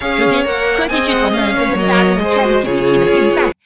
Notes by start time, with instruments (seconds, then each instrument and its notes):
0.00 cello C#4, viola G#4, violin C#5 F5
0.44 cello A#3, viola A#4, violin F#5
0.87 cello C4, viola G#4, violin D#5 G#5
1.09 violin F#5
1.32 cello C#4, violin F5
1.55 viola A#4, violin C#5
1.65 viola B4
1.74 cello F#3, viola A#4, violin D#5
2.19 cello G#3, viola G#4, violin C5
2.40 viola F#4
2.63 cello C#3, viola F4, violin G#4 C#5
3.08 cello C#4
3.32 cello B3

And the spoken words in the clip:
如今，科技巨头们纷纷加入 ChatGPT 的竞赛。